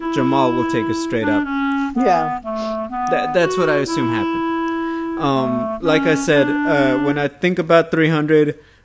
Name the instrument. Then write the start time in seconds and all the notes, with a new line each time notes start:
clarinet
0.00 E4
1.21 D4
1.43 C#4
1.93 B3
2.42 A3
2.89 B3
3.40 F#4
3.85 E4
5.31 A3
5.81 C#4
6.31 D4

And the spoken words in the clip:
Jamal will take it straight up. Yeah. That, that's what I assume happened. Um, like I said, uh, when I think about 300,